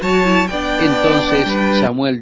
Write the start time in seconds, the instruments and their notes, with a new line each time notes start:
0.00 cello F#3, viola F#4, violin C#5 A5
0.24 viola E4
0.47 cello B3, viola D4, violin D5 G5
1.44 cello G3, violin B4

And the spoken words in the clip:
Entonces Samuel